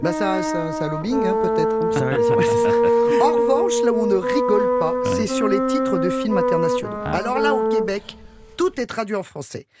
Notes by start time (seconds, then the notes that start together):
0.00 D#4
1.10 A3
2.12 A#3
4.19 B3
5.26 C4
6.28 B3
6.81 G#3
7.32 A3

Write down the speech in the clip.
Bah ça, ça, ça lobbying, hein, peut-être. hein. ça- ça- ouais, c'est ça. En revanche, là où on ne rigole pas, c'est sur les titres de films internationaux. Ah. Alors là, au Québec, Tout est traduit en français.